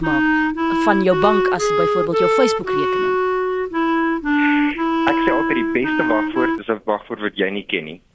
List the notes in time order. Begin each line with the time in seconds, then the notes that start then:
0.01 D#4
0.54 E4
1.07 F#4
1.56 G#4
2.09 A4
2.63 F#4
3.69 E4
4.21 D4
4.74 E4
5.80 D#4
6.31 E4